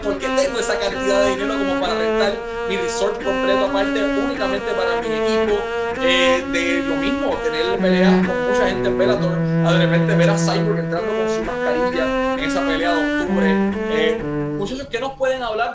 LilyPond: \new Staff \with { instrumentName = "cello" } { \time 4/4 \tempo 4 = 131 cis'8 c'8 ais4 c'4 cis'4 | a4 ais2 c'4 | cis'4. c'8 ais4 a4 | ais4 c'4 cis'2 |
ais4 fis4 b4 b,4 | e1 | a4 b4 c'4 cis'4 | d'4 g4 a4 d4 | }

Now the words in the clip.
porque tengo esa cantidad de dinero como para rentar mi resort completo aparte únicamente para mi equipo. Eh, de lo mismo, tener peleas con mucha gente en Bellator, a de repente ver a Cyborg entrando con su mascarilla en esa pelea de octubre. Eh, muchachos, ¿qué nos pueden hablar